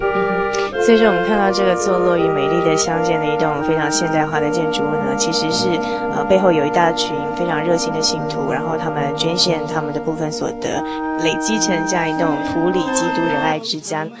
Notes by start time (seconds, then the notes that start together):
0.00 G3 G4 A#4 D5
0.71 A3 F4 C5 F5
1.42 A#3 A#4 D5
1.77 G#3
2.14 G3 G4 D#5
2.83 A#3 D4 F5
3.56 D#4 G5
4.27 A#3 D4 F5
10.69 D#4 G5
12.16 D4
12.85 C4 C5 A5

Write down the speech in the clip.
嗯哼，所以说我们看到这个坐落于美丽的乡间的一栋非常现代化的建筑物呢，其实是呃背后有一大群非常热心的信徒，然后他们捐献他们的部分所得，累积成这样一栋普里基督仁爱之家。